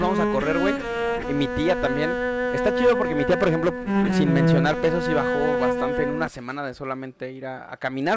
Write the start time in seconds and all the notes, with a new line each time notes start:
0.00 G#3
0.42 C#4
0.80 A#3
1.22 B3
3.86 G3
4.07 F#3
4.25 E3
4.67 B3